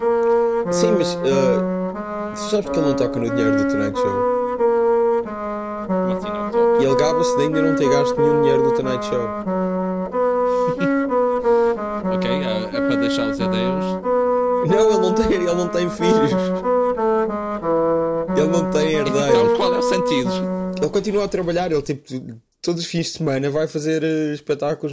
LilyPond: \new Staff \with { instrumentName = "bassoon" } { \time 4/4 \tempo 4 = 92 ais4 f4 fis4 gis4 | cis4 cis'4 b4 ais4 | gis4 fis8 gis8 ais8 b4 cis'8 | b8 ais4 gis4 fis4 b8~ |
b8 cis'8 b8 ais8 gis8 fis4 cis'8~ | cis'8 fis4 b4 a4 gis8~ | gis8 a8 fis8 b8 a8 gis8 e4 | fis4 gis8 ais8 b4 fis4 | }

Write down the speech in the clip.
Sim, mas ah, tu sabes que ele não toca no dinheiro do Tonight Show. Como assim não toca? E ele gaba-se de ainda não ter gasto nenhum dinheiro do Tonight Show. Ok, é, é para deixar os herdeiros. Não, ele não tem, ele não tem filhos. Ele não tem herdeiros. Então qual é o sentido? Ele continua a trabalhar, ele tipo, todos os fins de semana vai fazer eh, espetáculos